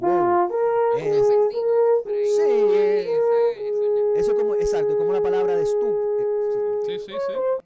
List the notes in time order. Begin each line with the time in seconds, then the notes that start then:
0.01 F4
0.50 A#4
1.01 G#4
1.53 A#4
2.05 G#4
3.04 A#4
3.56 G#4
7.10 C#5
7.34 C5